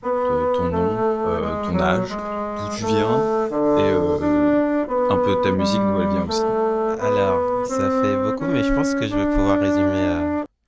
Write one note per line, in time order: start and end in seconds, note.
0.03 0.71 B3
0.71 1.40 A3
1.40 1.72 G#3
1.72 2.07 F#3
2.08 2.78 G#3
2.81 3.49 A3
3.49 4.19 D3
4.19 4.87 D4
4.87 5.57 B3
5.57 6.26 G3
6.27 6.96 A3
6.99 7.68 B3
7.68 8.38 C4
8.38 9.08 C#4
9.09 10.46 D4